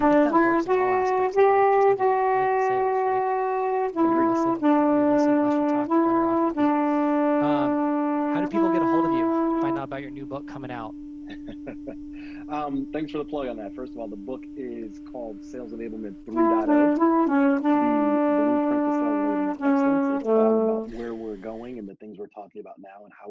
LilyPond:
\new Staff \with { instrumentName = "saxophone" } { \time 4/4 \tempo 4 = 92 d'8 e'8 fis'4 g'4 fis'4~ | fis'2 e'4 d'4~ | d'4 e'4 d'2~ | d'4 e'2 d'4~ |
d'1~ | d'1~ | d'4 e'8 d'8 e'8 cis'8 d'4~ | d'2 cis'4 a4 | }